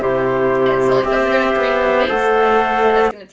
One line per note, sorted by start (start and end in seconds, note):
0.00 1.03 C3
0.00 1.03 E4
0.00 1.04 G4
0.00 1.04 C5
1.03 1.55 C4
1.03 2.06 G4
1.03 3.11 C5
1.03 2.08 E5
1.56 2.07 B3
2.08 3.11 A3
2.08 3.11 A4
2.08 3.11 F#5